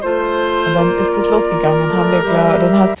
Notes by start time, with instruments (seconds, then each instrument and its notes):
0.00 bassoon A3, clarinet F4, oboe C5, flute C5
0.75 bassoon A#3, flute D5
1.12 oboe A#4
1.87 bassoon A3
2.20 bassoon G3, clarinet G4, flute E5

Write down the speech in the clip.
Und dann ist das losgegangen. Dann haben wir, glaub, dann hast